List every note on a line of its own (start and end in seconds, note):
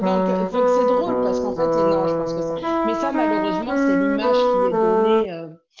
0.00 0.51 F#3
0.51 1.03 B3
1.03 1.55 B2
1.55 2.60 E3
2.61 3.12 E4
3.12 3.65 D#4
3.67 4.19 C#4
4.21 4.70 B3
4.70 5.23 A3